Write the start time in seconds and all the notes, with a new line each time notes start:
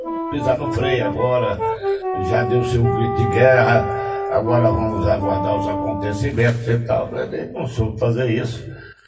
0.00 E4
0.35 D4
0.58 E4
0.78 F#4
0.97 D4
1.15 B4
1.57 A4
1.79 G4
1.97 F#4
2.78 G4
4.39 E4
5.16 D4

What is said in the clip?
pisar no freio agora, já deu seu grito de guerra, agora vamos aguardar os acontecimentos e tal. Ele não soube fazer isso.